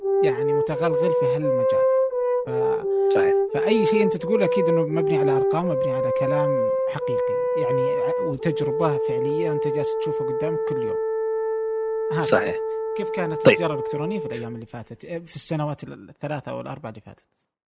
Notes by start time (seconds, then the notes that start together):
0.00 G4
0.34 A4
0.71 B4
1.41 C5
2.10 B4
2.45 A4
2.80 G4
3.48 A4
4.19 B4
4.88 G4
5.60 C5
6.97 B4
8.38 A4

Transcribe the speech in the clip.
يعني متغلغل في هالمجال. ف... صحيح. فأي شيء أنت تقول أكيد إنه مبني على أرقام مبني على كلام حقيقي. يعني وتجربة فعلية أنت جالس تشوفها قدامك كل يوم. هذا. صحيح. كيف كانت طيب. التجارة الإلكترونية في الأيام اللي فاتت؟ في السنوات الثلاثة أو الأربعة اللي فاتت.